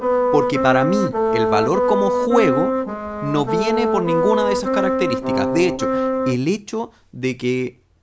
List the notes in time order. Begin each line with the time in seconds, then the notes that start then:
0.00 B3
0.52 C4
1.12 A3
1.71 B3
2.29 C4
2.85 G#3
3.45 A3
4.04 B3
4.63 C4
5.21 C3
5.77 C4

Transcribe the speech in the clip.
Porque para mí el valor como juego no viene por ninguna de esas características. De hecho, el hecho de que,